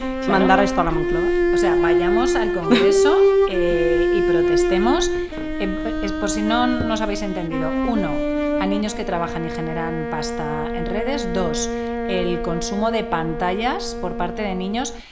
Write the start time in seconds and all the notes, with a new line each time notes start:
0.00 C4
0.91 F4
2.62 G4
3.51 F4
5.31 D#4
7.50 C4
7.94 D4
8.85 A#3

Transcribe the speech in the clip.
Claro. Mandar esto a la Moncloa. o sea, vayamos al Congreso eh, y protestemos. Eh, es por si no nos habéis entendido. Uno, a niños que trabajan y generan pasta en redes. Dos, el consumo de pantallas por parte de niños.